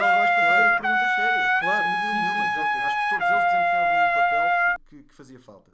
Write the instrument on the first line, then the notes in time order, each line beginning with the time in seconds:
trumpet
0.00 F5
0.83 F#5
1.61 G#5
3.20 F5